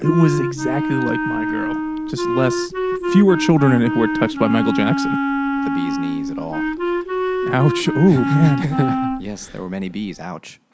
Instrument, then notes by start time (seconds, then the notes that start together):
clarinet
0.00 F4
0.54 D#4
2.14 F4
2.71 F#4
3.00 F4
3.24 D#4
3.53 C#4
3.80 D#4
4.32 C#4
6.48 D#4
6.76 F4
7.05 F#4
7.56 F4
7.82 D#4
8.11 C#4
8.67 C4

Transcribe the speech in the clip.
It was exactly like My Girl, just less, fewer children in it who were touched by Michael Jackson. the bee's knees at all. Ouch. Oh, man. Yes, there were many bees. Ouch.